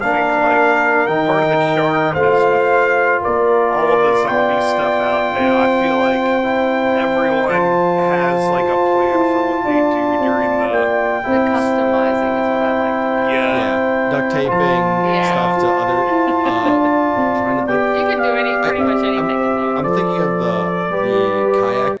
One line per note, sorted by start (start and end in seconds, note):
0.00 1.06 A#3
0.00 1.08 D4
0.00 2.12 A#4
0.00 1.06 F5
1.06 2.14 D#3
1.06 2.15 D#4
1.06 2.13 G5
2.12 3.21 A3
2.12 6.42 F4
2.12 3.20 C5
2.12 3.21 F5
3.21 4.29 A#3
3.21 4.29 A#4
3.21 4.27 D5
4.27 5.36 B3
4.27 5.34 D5
4.27 7.48 G5
5.34 7.49 C4
5.34 9.63 C5
6.42 7.48 E4
7.48 8.56 F3
7.48 11.23 F4
7.48 10.70 A5
8.57 9.10 F4
9.10 9.64 E4
9.64 10.18 D4
9.64 11.25 D5
10.19 10.70 C4
10.70 11.24 A#3
10.70 14.46 G5
11.23 14.48 C4
11.23 14.44 E4
11.23 16.62 C5
14.46 15.56 F3
14.46 17.67 F4
14.46 17.67 A5
15.56 16.08 F4
16.08 16.61 E4
16.61 17.15 D4
16.61 19.29 D5
17.16 17.67 C4
17.67 18.74 B3
17.67 19.83 G4
17.67 18.18 G5
18.18 18.72 F5
18.77 19.84 C4
18.77 19.83 E5
19.29 20.89 C5
19.83 20.89 F3
19.83 20.90 A4
19.83 21.97 D5
20.89 21.96 G3
20.89 21.97 G4
20.89 21.96 B4